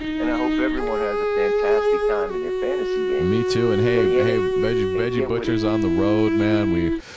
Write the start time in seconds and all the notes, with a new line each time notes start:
0.00 D#4
0.77 G#4
2.30 F#4
5.44 E4